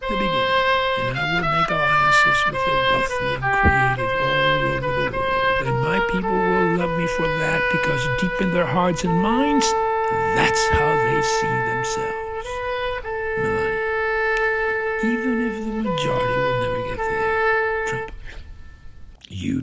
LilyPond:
\new Staff \with { instrumentName = "oboe" } { \time 4/4 \tempo 4 = 106 c''2 f''8 e''8 d''4~ | d''8 c''4 b'8 g'4 c''4~ | c''8 b'8 c''4 ais'4 a'4 | b'1 |
a'1~ | a'2 b'4 a'4~ | a'1 | b'2 a'2 | }